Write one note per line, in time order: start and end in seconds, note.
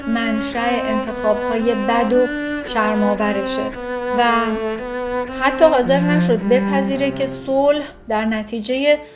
0.00 0.53 C#4
0.55 1.07 C4
1.07 1.59 B3
1.59 2.12 C4
2.12 2.65 D4
2.67 3.18 B3
3.18 3.71 C4
3.74 4.26 B3
4.26 4.79 A3
4.79 5.27 B3
5.27 5.80 C4
5.84 6.37 F3
6.41 6.91 G3
6.91 7.44 C3